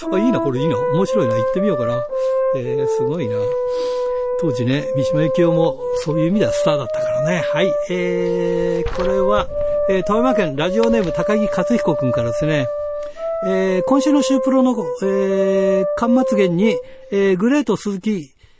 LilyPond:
\new Staff \with { instrumentName = "horn" } { \time 4/4 \tempo 4 = 114 e'4 b'4 c''4 d''4 | c''4 a'4 b'2~ | b'4 c''2 b'8 c''8 | d''4 dis''4 d''4 ais'4~ |
ais'4 c''4 d''4 dis''4 | cis''4 d''2.~ | d''4 e''4 c''2 | b'8 c''8 d''4. c''4 b'8 | }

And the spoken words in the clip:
あ、いいな、これいいな。面白いな。行ってみようかな。えーすごいな。当時ね、三島由紀夫もそういう意味ではスターだったからね。はい。えー、これは、えー富山県ラジオネーム高木克彦君からですね。えー今週のシュープロの、えー、巻末言に、えーグレート鈴木